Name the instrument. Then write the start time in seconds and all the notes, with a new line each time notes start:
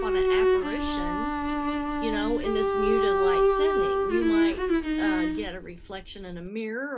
viola
0.00 F#4
0.62 D4
2.44 G4
4.10 F4
4.21 E4
4.57 F#4
4.69 E4
4.82 D#4